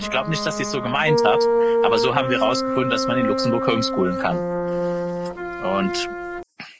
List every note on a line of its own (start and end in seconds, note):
0.00 1.04 G#3
1.04 2.11 A#3
2.11 4.26 C4
4.27 5.34 F3
5.35 6.42 F4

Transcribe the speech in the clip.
ich glaube nicht, dass sie es so gemeint hat, aber so haben wir herausgefunden, dass man in Luxemburg homeschoolen kann. Und